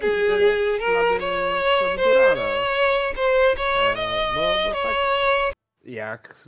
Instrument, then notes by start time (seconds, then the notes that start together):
violin
0.01 G#4
0.79 A#4
1.19 C#5
1.97 C5
2.34 C#5
3.16 C5
3.56 C#5
3.95 D#5
4.73 C#5